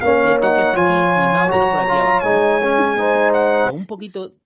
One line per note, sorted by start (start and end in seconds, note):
0.00 0.76 A#3
0.00 0.40 C#4
0.00 2.98 C#5
0.00 0.37 F5
0.40 0.75 D#4
0.40 0.76 F#5
0.75 1.50 F3
0.75 1.47 F4
0.75 1.50 G#5
1.47 2.22 F#3
1.47 1.84 F#4
1.47 2.20 A#5
1.87 2.24 F4
2.20 3.70 G#3
2.20 2.61 D#4
2.20 3.31 G#5
2.62 2.97 C#4
2.97 3.70 D#4
2.97 3.70 C5
3.33 3.70 F#5